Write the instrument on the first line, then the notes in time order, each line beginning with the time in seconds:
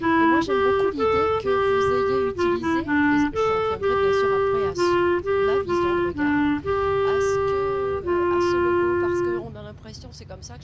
clarinet
0.00 E4
0.46 G4
0.97 A4
1.43 G4
2.35 F4
2.60 E4
2.84 D4
3.32 A4
3.79 G4
4.74 F4
5.22 G4
5.65 F4
6.13 D4
6.63 G4
8.03 F4